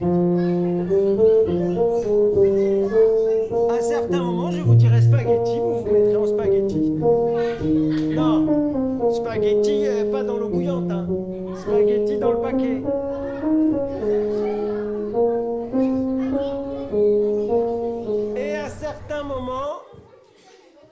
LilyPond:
\new Staff \with { instrumentName = "tuba" } { \time 4/4 \tempo 4 = 103 f4. g8 a8 f8 ais8 gis8 | g4 a4 ais4 f4 | ais,4 ais4 gis4 g8 dis8 | ais4 dis4 dis'8 d'8 c'8 ais8 |
gis2 f4 fis4 | gis4 ais8 c'8 cis'4 dis'8 cis'8 | gis2 ais4 c'4 | cis'4 gis4 ais4 gis4 | }